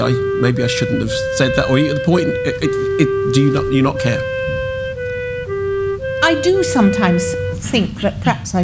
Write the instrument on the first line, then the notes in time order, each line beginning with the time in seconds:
clarinet
0.00 G4
0.53 B4
1.06 C5
2.09 B4
2.61 G4
3.91 C5
4.95 B4
5.47 G4
5.98 C5
6.52 B4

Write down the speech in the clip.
I maybe I shouldn't have said that, or at the point, it, it, it, do you not you not care? I do sometimes think that perhaps I